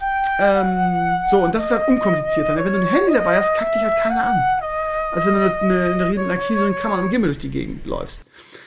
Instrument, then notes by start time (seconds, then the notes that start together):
flute
0.00 G5
0.52 F#5
1.54 D#5
2.57 C#5
3.08 D#5
3.58 E5
4.10 F#5
4.60 D#5
6.14 C#5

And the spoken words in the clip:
Ähm, so, und das ist halt unkomplizierter. Ne? Wenn du ein Handy dabei hast, kackt dich halt keiner an. Als wenn du eine, eine, in der mit einer Krise Kammer und Gimmel durch die Gegend läufst.